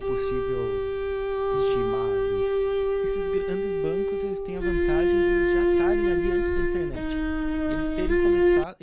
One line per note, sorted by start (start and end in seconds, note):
0.00 4.60 G4
4.60 6.91 F4
6.94 8.09 D#4
8.09 8.64 F4